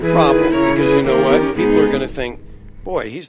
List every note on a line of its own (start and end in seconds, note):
0.00 0.27 E3
0.00 1.04 E4
0.00 0.50 G#4
0.00 0.52 B4
0.29 0.54 D#3
0.50 1.03 C#3
0.50 0.76 A#4
0.50 0.77 C#5
0.78 1.03 G#4
0.78 1.04 B4
1.03 1.54 D#3
1.03 1.29 A#3
1.03 1.55 G4
1.03 1.55 A#4
1.29 1.40 B3
1.40 1.53 C#4
1.55 2.06 G#2
1.55 2.06 B3
1.55 2.08 D#4
1.55 2.07 G#4